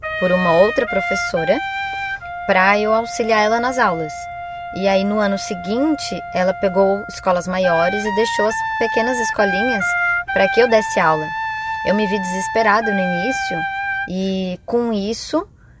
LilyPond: \new Staff \with { instrumentName = "trumpet" } { \time 4/4 \tempo 4 = 136 dis''2 f''4 g''4~ | g''4 f''2.~ | f''1~ | f''1~ |
f''4~ f''16 g''4 ais''4 a''8.~ | a''4~ a''16 g''4 f''4 g''8.~ | g''16 a''2.~ a''8.~ | a''4 g''2. | }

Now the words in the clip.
por uma outra professora para eu auxiliar ela nas aulas. E aí no ano seguinte ela pegou escolas maiores e deixou as pequenas escolinhas para que eu desse aula. Eu me vi desesperada no início e com isso